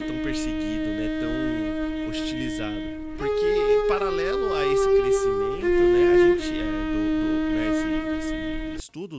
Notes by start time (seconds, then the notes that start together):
0.00 D#4
3.19 G#4
3.98 G4
5.61 F4
6.39 D#4